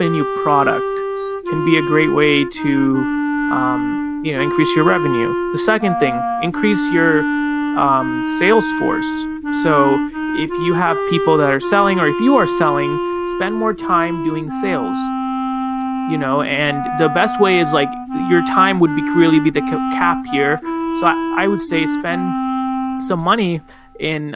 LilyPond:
\new Staff \with { instrumentName = "clarinet" } { \time 4/4 \tempo 4 = 83 g'2 f'4. dis'8 | d'2 f'2 | ais4 d'2 dis'4~ | dis'4 d'4 dis'8 f'8 g'4 |
f'2. e'4 | c'2. b4~ | b4 c'4 d'4 c'4 | b8 e'4. d'8 c'4. | }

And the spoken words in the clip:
a new product can be a great way to um, you know increase your revenue. The second thing, increase your um, Salesforce. So if you have people that are selling, or if you are selling, spend more time doing sales. You know, and the best way is like your time would be really be the cap here. So I, I would say spend some money in